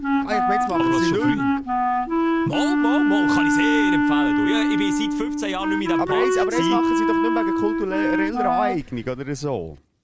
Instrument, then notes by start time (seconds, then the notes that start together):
clarinet
0.00 C#4
0.28 B3
0.70 E4
1.17 D4
1.36 C#4
1.64 B3
2.07 E4
2.49 D4
5.59 D#4
5.82 E4
6.04 F#4
6.50 E4
7.87 D#4
8.30 B3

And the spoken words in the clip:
Ah, ich meine, jetzt machen Aber sie nicht mehr. Mal, mal, mal, kann ich sehr empfehlen. Du. Ja, ich bin seit 15 Jahren nicht mehr in diesem Aber Park. eins, aber eins machen sie doch nicht wegen kultureller Aneignung oder so.